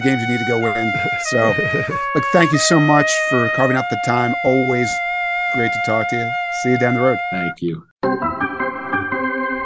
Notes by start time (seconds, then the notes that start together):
0.00 F#5
0.62 F5
1.25 D#5
1.89 C#5
2.52 D#5
3.76 F5